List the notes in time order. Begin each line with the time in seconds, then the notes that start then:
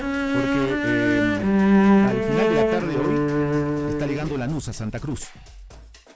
0.00 C#4
0.68 D4
1.42 G3
2.10 A3
2.81 D3